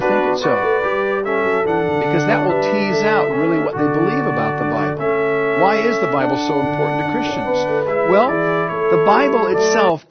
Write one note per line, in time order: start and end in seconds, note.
0.00 0.62 B3
0.00 0.40 D4
0.00 0.40 F#4
0.00 0.38 B4
0.40 0.82 F#4
0.40 1.23 B4
0.40 1.24 D5
0.62 0.82 A3
0.82 1.43 G3
0.82 1.24 G4
1.24 1.64 C#4
1.24 2.28 A4
1.24 1.66 E5
1.43 1.64 F#3
1.64 1.86 E3
1.64 3.29 D4
1.64 2.49 F#5
1.87 2.49 D3
2.28 2.38 B4
2.39 2.49 C#5
2.49 2.89 G3
2.49 2.88 B4
2.49 3.73 E5
2.88 3.72 A3
2.88 7.43 A4
3.31 3.72 C#4
3.72 4.57 D3
3.72 4.96 F#4
3.72 4.98 D5
4.57 4.77 D4
4.77 4.97 D3
4.97 6.18 A3
4.97 6.19 C#4
4.97 6.19 E5
6.18 6.59 D4
6.18 7.85 D4
6.18 7.85 F#5
6.62 7.04 D3
7.04 7.25 D4
7.28 7.46 C#4
7.43 7.67 B3
7.43 8.26 B4
7.67 7.86 A3
7.86 8.27 G#3
7.86 9.53 E4
7.86 8.27 E5
8.27 8.69 E3
8.27 8.69 G#4
8.27 8.68 D5
8.68 9.08 A3
8.68 9.90 A4
8.68 9.51 C#5
9.08 9.50 G3
9.50 9.90 F#3
9.50 9.90 A3
9.50 9.90 D5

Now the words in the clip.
think it's so? Because that will tease out really what they believe about the Bible. Why is the Bible so important to Christians? Well, the Bible itself